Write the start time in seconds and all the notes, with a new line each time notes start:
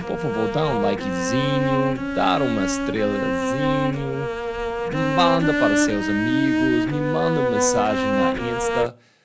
0.00 A#3
0.99 C4
1.96 C#4
2.97 C4
3.93 A#3
4.92 C4
5.41 D4
5.90 D#4
6.90 B3
7.86 C4
8.37 A#3